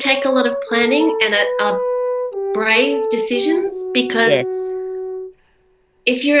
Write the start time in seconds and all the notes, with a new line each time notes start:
0.00 C#5
0.67 A4
1.33 B4
2.32 G4
2.68 A4
3.32 G4
3.67 F#4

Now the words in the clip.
take a lot of planning and a, a brave decisions because Yes. If you're